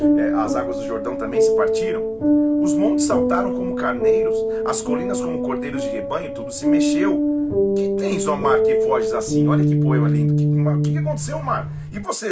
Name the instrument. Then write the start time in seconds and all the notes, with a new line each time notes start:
tuba
0.00 D4
0.47 C#4
1.32 A3
2.20 D4
3.11 B3
3.99 A3
4.85 B3
5.74 C#4
6.61 D4
7.50 G3
8.41 A3
9.27 D3